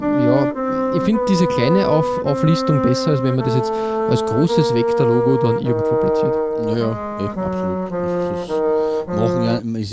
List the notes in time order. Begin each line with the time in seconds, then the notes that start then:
0.00 D4
0.54 C4
1.12 B3
2.24 C4
3.38 A3
4.47 A#3
5.63 D#3
6.79 G#3
7.35 F#3
7.90 F3
8.46 D#3
9.07 F3